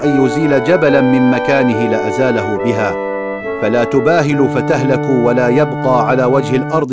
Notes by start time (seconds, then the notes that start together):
0.00 D4 F#4 A4 F#5
0.41 C#4 E4
0.84 B3 D4 B4 G5
1.69 A3 F#4 F#5
2.54 G3 B4 E5
3.41 A3 C#4 A4
4.28 D3 D4 F#5